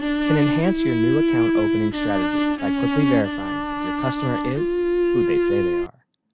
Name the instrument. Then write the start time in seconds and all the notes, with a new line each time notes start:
viola
0.00 D4
0.62 E4
1.92 D4
2.58 C#4
3.23 D4
4.56 F4